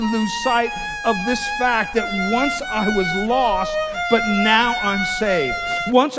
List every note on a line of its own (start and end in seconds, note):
0.00 0.64 A#5
0.64 1.95 G#5
1.95 2.61 F5
2.61 3.27 F#5
3.29 3.94 D#5
3.94 4.57 F5
4.57 5.23 F#5
5.25 5.91 F5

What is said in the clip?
lose sight of this fact that once I was lost, but now I'm saved. Once